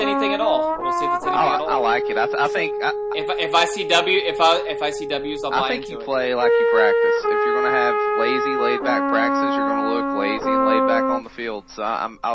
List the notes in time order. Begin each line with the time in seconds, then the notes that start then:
0.00 C#4
0.39 D#4
0.80 F4
1.24 F#4
1.63 G#4
6.40 A#4
7.23 G#4
8.81 C#4
10.42 C4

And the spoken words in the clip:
anything at all. We'll see if it's anything I, at all. I like it. I, th- I think I, if if I see W if I if I see W's, I'll buy I think into you it. play like you practice. If you're going to have lazy, laid back practices, you're going to look lazy and laid back on the field. So I'm, I